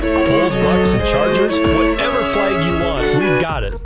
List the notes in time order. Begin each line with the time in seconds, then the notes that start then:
0.00 A3 E4 C#5
0.27 G#3
0.50 F#3 A4 D#5
0.98 G#3 G#4 C5
1.24 F#4
1.48 A3 E4 C#5
1.94 C#4 G#4 E5
2.96 D4 F#4 A4 F#5
3.20 B4 G#5